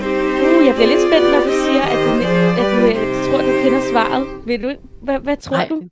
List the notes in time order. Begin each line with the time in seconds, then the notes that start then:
0.00 C4 D#4 G4 C5
0.75 F4 G#4 D5
1.12 B3 G4
1.46 C4 D#4 D#5
1.82 D#3 G4 C5
2.20 F3 G#4 D5
2.55 G3 G4 B4
2.76 F4
2.91 C3 D#4 G4 C5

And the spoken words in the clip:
uh, jeg bliver lidt spændt, når du siger, at du, at du uh, tror, du kender svaret. Vil du, hvad, hvad tror Nej, du?